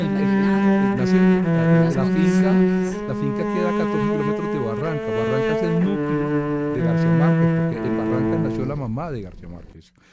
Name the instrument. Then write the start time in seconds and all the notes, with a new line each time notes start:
cello
0.00 G3
0.97 F#3
1.43 E3
1.95 F#3
2.92 G#3
4.84 A3
5.84 D3
6.78 E3
7.74 A2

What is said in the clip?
el, en- en- eh, nace en eh, la finca, la finca queda a 14 kilómetros de Barranca. Barranca es el núcleo de García Márquez, porque en Barranca nació la mamá de García Márquez.